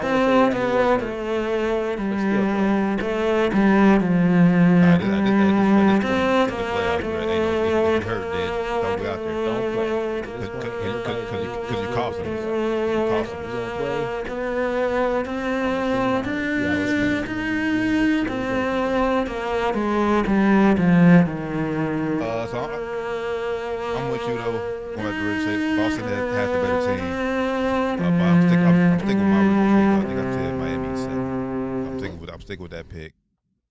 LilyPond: \new Staff \with { instrumentName = "cello" } { \time 4/4 \tempo 4 = 60 c'8 b8 a4 g4 a8 g8 | f4 g4 c'8 ais8 a4 | ais4 a4~ a16 ais4.~ ais16~ | ais16 a4 ais4 b4 c'8.~ |
c'16 d'4 dis'4 c'4 ais8 gis16~ | gis16 g8 f8 dis4 ais4.~ ais16~ | ais4 dis'4 b4 c'4 | f4 g4 c2 | }